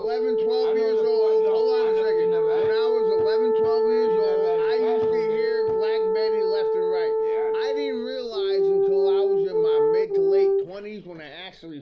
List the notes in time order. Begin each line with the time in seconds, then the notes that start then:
0.00 A4
8.32 G4
9.50 A4
10.09 G4